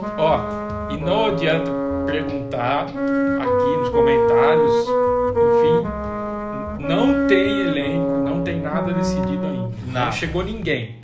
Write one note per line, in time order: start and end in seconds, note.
0.00 0.97 G#3
0.99 2.93 C#3
2.93 3.41 C#4
3.43 3.91 B3
3.91 4.84 A#3
4.84 5.32 B3
5.34 5.82 A#3
5.82 6.78 G#3
6.81 7.76 C#4
7.76 8.71 C#3
8.71 9.68 F#3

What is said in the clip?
Ó, e não adianta perguntar aqui nos comentários, enfim, não tem elenco, não tem nada decidido ainda. Nada. Não chegou ninguém.